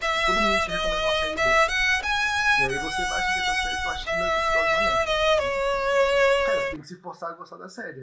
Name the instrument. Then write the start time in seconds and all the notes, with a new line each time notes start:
violin
0.01 E5
0.68 D#5
1.37 E5
1.68 F#5
2.02 G#5
2.68 F#5
4.06 E5
5.06 D#5
5.38 C#5